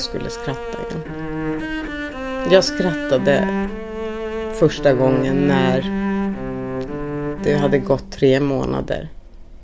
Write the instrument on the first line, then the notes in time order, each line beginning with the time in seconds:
cello
0.00 A#3
1.07 D#3
1.59 D#4
1.87 D4
2.12 C4
2.65 D4
3.17 G3
3.68 A3
4.76 D3
5.26 F#3
5.81 G3
6.34 C3
6.87 D3
7.36 G3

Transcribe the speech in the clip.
skulle skratta igen. Jag skrattade första gången när det hade gått tre månader.